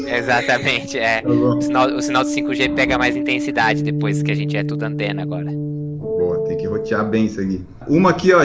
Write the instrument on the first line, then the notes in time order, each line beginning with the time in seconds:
tuba
0.00 C#4
1.23 D4
3.60 D3
6.02 A3